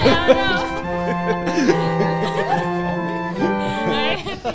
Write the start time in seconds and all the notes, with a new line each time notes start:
0.00 C4 E4 C5 G5
0.82 F3 F4 A5
1.65 E3 G4 A#5
2.49 F3 F4 A5
2.91 E4
3.32 G3 D4 B4
3.38 G5
3.74 A3 C#5
3.98 C5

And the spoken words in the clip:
yeah, no. Alright,